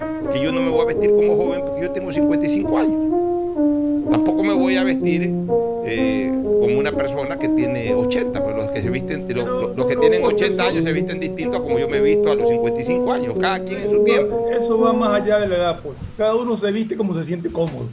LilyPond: \new Staff \with { instrumentName = "tuba" } { \time 4/4 \tempo 4 = 126 dis'8 cis'8 c'8 ais8 gis4 cis'4~ | cis'8 d'4 dis'4 f'4 d'8~ | d'8 dis'4 c'4 f4 ais8~ | ais8 c'4 gis4 cis'4 dis'8 |
cis'8 b4 cis'4 fis4.~ | fis8 b8 a8 gis8 fis8 e8 fis4 | b8 ais8 gis4 ais4 b4 | fis4 gis4 ais4 b4 | }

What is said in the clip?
que yo no me voy a vestir como joven porque yo tengo 55 años. Tampoco me voy a vestir eh, como una persona que tiene 80, porque los que se visten, los, Pero- los que tienen porque 80 eso- años se visten distinto a como yo me he visto a los 55 años, cada quien en su No, tiempo. Eso va más allá de la edad, pues. Cada uno se viste como se siente cómodo.